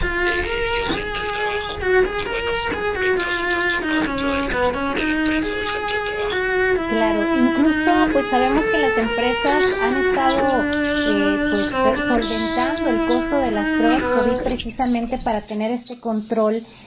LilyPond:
\new Staff \with { instrumentName = "cello" } { \time 4/4 \tempo 4 = 133 f'4 ais'4 gis'2 | fis'8 gis'8 ais'4 gis'8 fis'8 f'4~ | f'8 dis'8 cis'4 b8 cis'8 dis'4 | gis'2 fis'4 e'4~ |
e'4 dis'4 gis'4 a'4 | ais'4 fis'8 g'8 fis'8 e'8 d'4~ | d'2 c'8 d'8 e'4~ | e'2 dis'4 b4 | }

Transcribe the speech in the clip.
eh, se ausenta del trabajo y bueno, causa un trastorno dentro del, de la empresa o del centro de trabajo. Claro, incluso pues sabemos que las empresas han estado eh, pues solventando el costo de las pruebas COVID precisamente para tener este control,